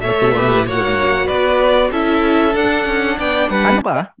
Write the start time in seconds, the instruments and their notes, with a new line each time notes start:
0.00 cello A3, viola A4, violin C#5 E5
0.35 viola G4, violin B4
0.65 cello A#3, viola F#4, violin C#5 F#5
1.26 cello B3, violin B4 D5
1.91 cello C#4, viola E4, violin A4 E5
2.52 viola D4, cello D4, violin F#5
2.85 cello C#4
3.18 cello B3, violin D5 G5
3.49 cello G3, violin B4 F#5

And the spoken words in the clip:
Naturuan nila yung sarili nila. Ano ka?